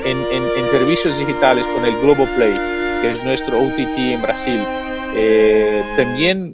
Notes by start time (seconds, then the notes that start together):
0.00 A#3 F4 A#4 D5
1.06 D4 F4 A#4
2.08 D4 F4 A#4 F5
3.16 D#4 G5
4.18 C4 C5
5.26 G#3 G#5